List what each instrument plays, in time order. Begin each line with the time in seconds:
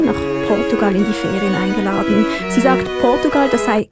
0.00 cello C#3, viola E4, violin G#4 C#5
0.50 cello C#4
0.70 cello B3
0.94 cello A#3, violin C#5 F#5
1.40 cello B3, viola D#4
1.67 violin B4
1.90 cello C#4, viola E4, violin E5
2.39 cello F#3, viola F#4, violin A#4
2.83 cello B3, violin B4 D#5
3.27 cello A#3, viola G#4, violin E5
3.55 cello G#3